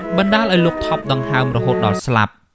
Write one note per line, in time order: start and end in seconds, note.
0.00 0.27 G#3
0.00 0.25 E4
0.00 0.26 B4
0.00 0.51 E5
0.27 0.52 A#3
0.27 0.53 C#4
0.27 0.52 C#5
0.52 0.77 B3
0.52 1.01 D#4
0.52 0.76 B4
0.52 1.04 D#5
0.76 1.03 A3
0.76 1.01 F#4
1.01 1.53 G#3
1.01 1.51 E4
1.01 1.51 G#4
1.01 1.55 C#5
1.51 1.99 F#3
1.51 1.99 F#4
1.51 1.99 A4
1.57 1.99 D#5